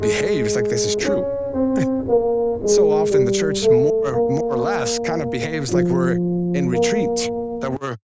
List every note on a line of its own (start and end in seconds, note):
0.00 1.02 G#3
1.03 1.53 C#4
1.53 2.05 C4
2.08 2.60 A#3
2.62 3.10 G#3
3.10 3.62 G3
3.62 4.12 A3
4.12 5.67 A#3
5.70 6.72 F3
6.72 7.75 A#3